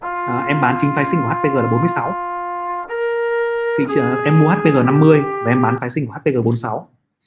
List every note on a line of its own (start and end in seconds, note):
0.02 2.89 F4
2.89 3.85 A#4
3.88 4.84 G#4
4.84 5.78 G4